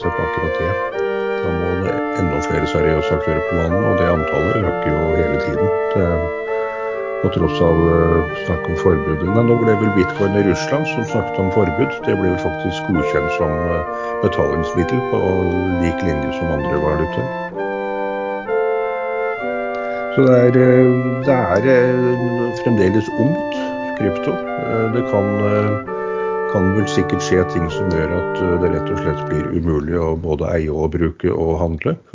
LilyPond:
<<
  \new Staff \with { instrumentName = "trumpet" } { \time 4/4 \tempo 4 = 65 d''4 g''4 f''4. e''8 | d''8 e''8 f''4 e''2 | d''2 f''4 g''4 | f''4 g''4 f''8 dis''8 d''4 |
g''2 a''4 g''4 | f''2 e''4 a''4~ | a''2 g''8 f''8 e''4 | d''2 ais'4 a'4 | }
  \new Staff \with { instrumentName = "horn" } { \time 4/4 ais'8 c''8 d''2 cis''4 | d''8 cis''8 d''2 cis''4 | a'4 ais'2.~ | ais'2 c''4 ais'8 gis'8 |
g'4 c''2 b'4 | c''4 d''4 c''2~ | c''4 d''2 c''4 | a'2~ a'8 g'4 fis'8 | }
  \new Staff \with { instrumentName = "trombone" } { \time 4/4 f'4 ais'4 a'4.~ a'16 g'16 | f'8 g'8 a'8 ais'8 a'8 e'8 a'8 g'8 | f'4 g'4 f'4 dis'4 | d'4 dis'4 f'2~ |
f'8 d'8 e'4 f'8 e'8 d'4 | a'4 g'2 f'4~ | f'2 g'2 | a'4 fis'4 d'2 | }
  \new Staff \with { instrumentName = "tuba" } { \time 4/4 ais4 g4 d'4 a4 | ais4 f8 g8 a2 | d4 g4 d4 dis4 | ais4 dis4 a4 ais4 |
b4 c'4 f4 g4 | a4 b4 c'4 f4 | f'8 e'8 d'8 c'8 b4 c'4 | fis4 d4 g4 d4 | }
>>